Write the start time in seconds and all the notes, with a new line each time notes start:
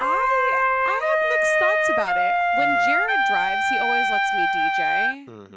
0.00 C5
1.00 D#5
2.06 F5
3.07 G5